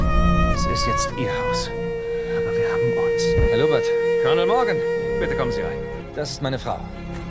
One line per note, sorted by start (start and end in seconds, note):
0.00 0.55 D#5
0.55 1.09 C#5
1.10 1.65 B4
1.65 6.01 A#4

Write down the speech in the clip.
Es ist jetzt Ihr Haus. Aber wir haben uns. Herr Lubert, Colonel Morgan, bitte kommen Sie rein. Das ist meine Frau.